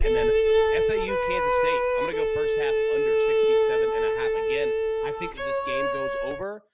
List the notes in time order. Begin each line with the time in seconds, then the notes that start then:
0.02 A4
1.07 B4
2.11 A4
5.36 C#5